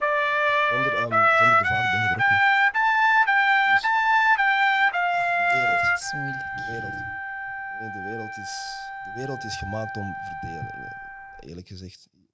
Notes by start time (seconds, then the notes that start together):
0.00 D5
1.10 E5
1.63 F#5
2.18 G5
2.73 A5
3.26 G5
3.83 A5
4.37 G5
4.92 F5
6.00 G5